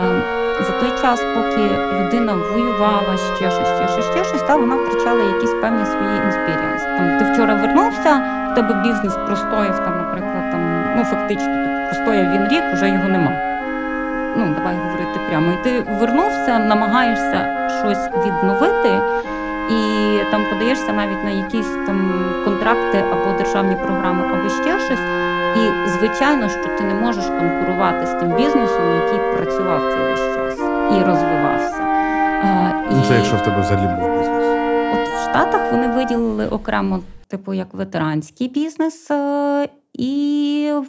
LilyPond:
<<
  \new Staff \with { instrumentName = "flute" } { \time 4/4 \tempo 4 = 53 fis''4 f''4 dis''4 f''8 dis''8 | cis''4 dis''4 f''4 dis''4 | cis''4 dis''4 f''4. fis''8 | gis''2 f''2 |
g''4 gis''2. | g''4. gis''2~ gis''8 | f''2 e''4 f''4 | g''4 f''2 g''4 | }
  \new Staff \with { instrumentName = "oboe" } { \time 4/4 cis''2 c''2 | ais'4 gis'2~ gis'8 fis'8 | e'4 gis'2.~ | gis'4 c''4 gis'2 |
ais'4 c''2 cis''4~ | cis''4 c''2. | gis'4 cis''4 c''4 ais'8 gis'8 | g'4 c''4 ais'2 | }
  \new Staff \with { instrumentName = "clarinet" } { \time 4/4 ais'4 gis'2 a'4 | f'4 dis'4 cis'4 c'4 | gis4 c'4 cis'2 | dis'2 cis'2~ |
cis'4 dis'2 f'4~ | f'4 e'4 f'2~ | f'4 g'2 f'4 | dis'2 d'4 ais4 | }
  \new Staff \with { instrumentName = "bassoon" } { \time 4/4 ais8 c'8 cis'4 gis8 fis8 f4 | ais4 c'4 cis'4 gis4 | cis4 gis4 cis'2 | c'4 gis4 cis4 cis'8 c'8 |
ais4 gis2 cis'8 c'8 | ais4 c'4 f4 f'8 dis'8 | cis'8 c'8 ais4 c'4 d'4 | dis'4 gis4 ais4 dis4 | }
>>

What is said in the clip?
за той час, поки людина воювала ще щось, ще щось, ще щось, та вона втрачала якісь певні свої experience. Там ти вчора вернувся, в тебе бізнес простояв там, наприклад, там ну фактично, типу, простояв він рік, уже його нема. Ну, давай говорити прямо. І ти вернувся, намагаєшся щось відновити. І там подаєшся навіть на якісь там контракти або державні програми, або ще щось. І, звичайно, що ти не можеш конкурувати з тим бізнесом, який працював цей весь час і розвивався. І... Ну, Це якщо в тебе взагалі був бізнес. От в Штатах вони виділили окремо, типу, як ветеранський бізнес, е, і